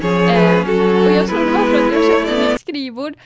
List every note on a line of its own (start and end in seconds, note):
0.00 0.64 F3
0.00 1.29 C#4
0.00 0.66 G#4
0.00 0.32 C#5
0.32 0.65 B4
0.64 1.28 F#3
0.64 1.28 F#4
0.64 1.27 A4
1.27 1.92 G#3
1.27 1.92 B3
1.27 2.57 E4
1.27 1.92 B4
1.92 2.24 A3
1.92 2.56 A3
1.92 2.24 C#5
2.25 2.57 B3
2.25 2.57 D5